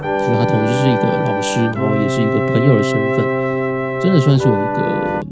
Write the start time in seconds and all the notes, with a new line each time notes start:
0.00 G3 D4 B4 G5
1.74 C3 C4 G4 E5
4.37 G3 D4 B4
4.81 F4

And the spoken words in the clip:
就是他同时是一个老师，然后也是一个朋友的身份，真的算是我一个